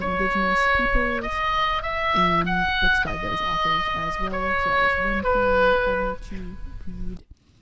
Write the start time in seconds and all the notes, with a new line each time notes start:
0.00 C#5
1.22 D#5
1.82 E5
2.46 F#5
3.06 D#5
4.32 C#5
5.23 B4